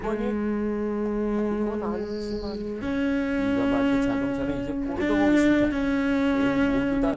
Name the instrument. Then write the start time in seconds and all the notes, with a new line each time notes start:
cello
0.02 G#3
2.81 C#4
5.00 D4
5.71 C#4